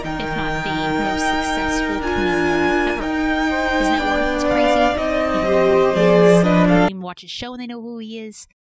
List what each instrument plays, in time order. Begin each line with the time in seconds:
0.00 cello D#3, viola D#4, violin A#4 G5
1.02 cello D#4
1.99 cello D4, viola F4, violin G#5
2.98 cello D#4, viola D#4, violin G5
3.49 violin C5
3.97 cello B3, viola D4, violin D5
4.49 violin F5
4.94 cello C4, viola D#4, violin D#5
5.45 viola G4, violin C5
5.93 cello F3, viola G#4, violin D5
6.42 viola D4, violin B4 D#5
6.67 violin A4 F5